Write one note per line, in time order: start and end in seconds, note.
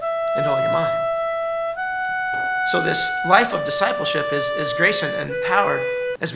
0.00 1.75 E5
1.75 3.49 F#5
3.49 5.26 D5
5.29 6.16 B4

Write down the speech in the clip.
and all your mind. So, this life of discipleship is, is grace and empowered, as